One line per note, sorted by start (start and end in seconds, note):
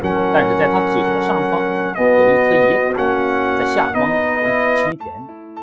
0.00 1.97 F#3
0.00 1.96 C#4
0.00 1.97 A#4
0.00 1.94 F#5
1.94 2.94 B3
1.94 2.95 B3
1.94 3.95 F#4
1.94 2.93 D#5
2.96 3.94 A#3
2.96 3.93 C#4
2.96 3.94 F#5
3.93 4.92 B3
3.93 4.42 D#4
3.93 4.92 B4
3.93 4.92 D#5
4.44 4.92 E4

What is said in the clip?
但是在他嘴的上方有一颗野果，在下方有一股清泉。